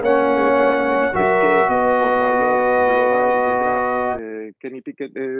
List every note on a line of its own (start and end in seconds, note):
0.00 1.11 A#3
0.00 1.13 C#4
0.00 1.13 C#5
0.00 1.15 F#5
1.13 1.68 F#3
1.13 4.18 F#4
1.13 1.70 A#4
1.13 1.69 E5
1.68 4.18 B3
1.68 4.19 B4
1.68 4.19 D#5